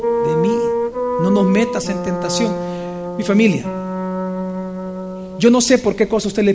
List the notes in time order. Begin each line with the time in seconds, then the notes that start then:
0.00 A#3
0.91 B3
1.82 F3
3.62 F#3